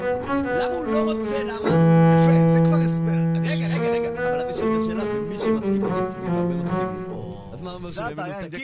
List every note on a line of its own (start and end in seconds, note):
0.00 0.21 B3
0.26 0.44 C#4
0.44 0.85 B3
0.85 1.24 A3
1.24 1.65 G#3
1.68 3.76 E3
3.76 4.15 A#3
4.15 4.56 B3
4.60 4.98 A3
4.98 5.40 G#3
5.44 5.61 A3
5.61 5.82 G3
5.87 6.26 F#3
6.26 6.68 F3
6.69 7.11 F#3